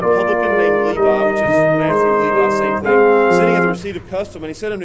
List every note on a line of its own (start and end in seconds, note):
0.00 0.48 A#3
0.00 0.95 F4
0.00 2.81 A#4
0.00 0.94 D5
0.48 0.95 G#3
0.96 1.42 G3
0.96 2.83 D#4
0.96 1.88 D#5
1.45 1.88 D#3
1.88 2.32 G#3
1.88 2.82 C5
2.32 2.79 G3
2.81 3.28 G#3
2.81 3.78 C4
2.81 3.75 G#4
2.81 3.78 F5
3.28 3.75 F3